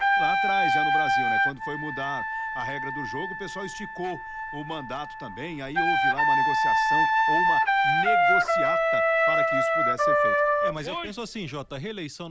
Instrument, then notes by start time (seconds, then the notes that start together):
trumpet
0.00 G5
1.53 A5
5.75 G5
6.16 A5
7.66 G5
8.05 F5
8.47 E5
9.98 D5